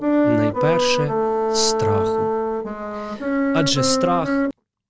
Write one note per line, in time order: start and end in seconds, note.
0.00 0.53 D4
0.53 1.06 B3
1.07 2.63 A3
2.63 3.16 G#3
3.19 3.72 C#4
3.74 4.22 C4
4.22 4.48 C#4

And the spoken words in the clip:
найперше страху. Адже страх,